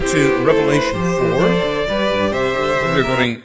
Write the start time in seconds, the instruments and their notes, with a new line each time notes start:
0.00 cello C4, viola E4, violin G4 C5
0.23 cello B3
0.44 cello A3, violin A4
0.70 violin B4
0.93 cello F3, viola G4, violin C5
1.17 cello E3
1.37 cello F3, viola A4, violin D5
1.63 cello D3
1.88 cello G3, viola G4, violin B4
2.11 cello G2
2.30 cello C3, violin C5 E5
2.56 cello D3
2.82 cello E3
3.03 cello C3, violin A#4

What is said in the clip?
to Revelation 4. Vamos abrir agora em